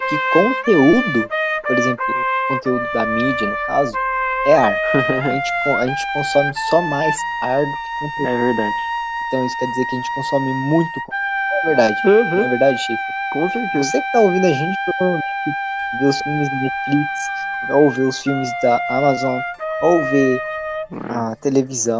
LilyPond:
\new Staff \with { instrumentName = "trumpet" } { \time 4/4 \tempo 4 = 92 c''4 d''4 dis''8 d''8 c''4 | d''2 c''4 dis''4 | f''4 g''4 a''4 ais''4~ | ais''1~ |
ais''4 g''2.~ | g''1~ | g''1 | f''2 dis''2 | }